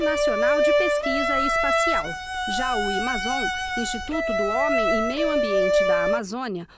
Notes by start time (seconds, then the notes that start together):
0.00 D5
1.03 E5
2.03 F#5
4.12 E5
5.17 D5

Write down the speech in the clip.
Nacional de Pesquisa Espacial. Já o IMAZON, Instituto do Homem e Meio Ambiente da Amazônia,